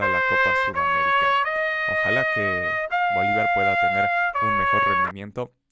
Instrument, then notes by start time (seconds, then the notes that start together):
trumpet
0.01 C5
0.74 C#5
1.44 D#5
2.90 F5
4.34 C#5